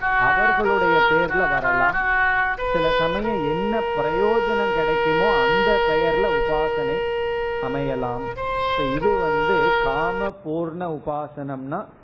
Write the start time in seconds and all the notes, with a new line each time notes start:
0.00 F#4
0.63 A#4
1.28 F#4
1.62 F4
1.92 F#4
2.57 B4
3.23 A#4
8.36 C5
9.00 A#4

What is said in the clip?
அவர்களுடைய பெயர்ல வரலாம். சில சமயம் என்ன பிரயோஜனம் கிடைக்குமோ அந்த பெயர்ல உபாசனை அமையலாம். இப்ப இது வந்து காம பூர்ண உபாசனம்னா